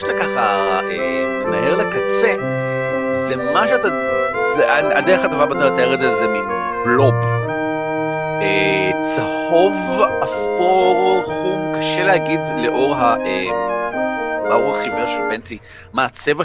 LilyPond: <<
  \new Staff \with { instrumentName = "trumpet" } { \time 4/4 \tempo 4 = 125 d''2 e''4 d''4~ | d''4 e''2 d''4 | e''4 f''8 g''2 f''8~ | f''4. cis''8 c''8 d''4 g''8~ |
g''1~ | g''4. f''2 g''8~ | g''2.~ g''8 gis''8 | ais''8 gis''8 g''4 f''2 | }
  \new Staff \with { instrumentName = "horn" } { \time 4/4 b'2 c''2 | b'4 c''2 d''4 | c''4 b'8 d''4 c''8 ais'8 a'8~ | a'8 c''4 ais'2~ ais'8~ |
ais'1~ | ais'8 c''2 ais'4.~ | ais'2. c''4 | d''4 dis''4 c''4 ais'8 gis'8 | }
  \new Staff \with { instrumentName = "trombone" } { \time 4/4 g'2. a'4 | g'1~ | g'4 f'4 e'16 d'16 e'4 c'8~ | c'8 f'2. dis'8~ |
dis'1~ | dis'2~ dis'8 d'4 dis'8~ | dis'1 | f'4 dis'2 d'4 | }
  \new Staff \with { instrumentName = "tuba" } { \time 4/4 g2 c'4 f4 | g4 c4 c'4 b4 | c'8 b8 a8 ais8 g8 c'4 f8~ | f8 a4 ais4 ais,4 dis8~ |
dis2~ dis8 dis'4. | d'8 c'8 ais8 gis4 ais4 dis8~ | dis2 dis'8 d'8 c'4 | ais4 c'8 ais8 gis4 ais4 | }
>>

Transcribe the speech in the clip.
שאתה ככה אה, ממהר לקצה, זה מה שאתה, זה, הדרך הטובה ביותר לתאר את זה זה מין בלוב. אה, צהוב, אפור, חום, קשה להגיד לאור ה... אמ, האור החיוור של בנצי, מה הצבע